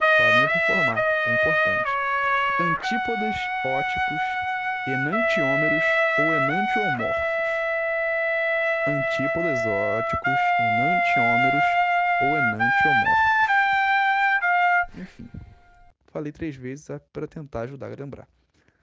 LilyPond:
\new Staff \with { instrumentName = "trumpet" } { \time 4/4 \tempo 4 = 129 dis''4 e''4 dis''2 | cis''2 fis''2~ | fis''2. e''4~ | e''2 fis''4 e''4~ |
e''1~ | e''2 f''2~ | f''2. g''4 | a''4 g''2 f''4 | }